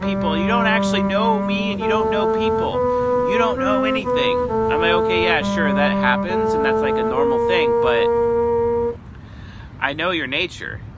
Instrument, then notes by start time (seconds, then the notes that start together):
bassoon
0.00 G3
1.79 A3
2.70 B3
3.55 C4
4.03 B3
4.47 A3
5.39 G3
6.27 A3
7.14 A#3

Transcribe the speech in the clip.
people. You don't actually know me, and you don't know people. You don't know anything." I'm like, "Okay, yeah, sure, that happens, and that's like a normal thing, but I know your nature.